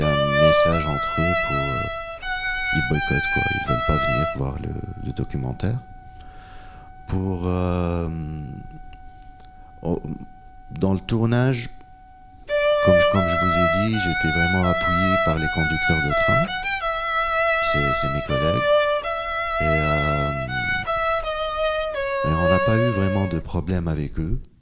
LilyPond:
\new Staff \with { instrumentName = "violin" } { \time 4/4 \tempo 4 = 82 d''4 e''2 fis''4 | g''4 e''4 fis''2~ | fis''1~ | fis''1~ |
fis''4 d''4 e''4 fis''4 | e''4 fis''4 e''8 fis''16 g''16 e''4~ | e''4 d''4 e''2 | fis''8 e''8 dis''4 cis''2 | }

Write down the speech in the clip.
un message entre eux pour ils boycottent, quoi. Ils veulent pas venir voir le, documentaire. Pour. Euh, dans le tournage, comme, comme je vous ai dit, j'étais vraiment appuyé par les conducteurs de train. C'est mes collègues. Et, euh, on n'a pas eu vraiment de problème avec eux.